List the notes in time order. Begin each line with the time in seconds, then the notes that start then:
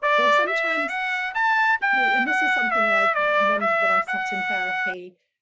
0.02 D5
0.46 E5
0.89 F#5
1.34 A5
1.81 G5
2.26 F#5
2.70 E5
3.14 D5
3.60 E5
4.07 F#5